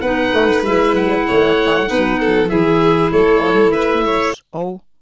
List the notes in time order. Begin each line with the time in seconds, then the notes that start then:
0.00 B3 D#4 B4 F#5
0.33 A3
0.64 G#3 E4 E5
0.95 F#5
1.27 A3 C#5
1.85 B3 D#4 B4
2.19 A4
2.49 E3 E4 G#4 E5
3.11 A3 A4 C#5
3.71 B4 E5
4.05 C#5